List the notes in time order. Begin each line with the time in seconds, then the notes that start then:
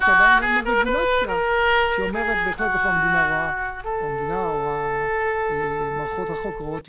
0.00 F#4
0.41 G#4
0.65 A#4
0.85 B4
1.27 A#4
2.13 G#4
2.57 F#4
3.84 A4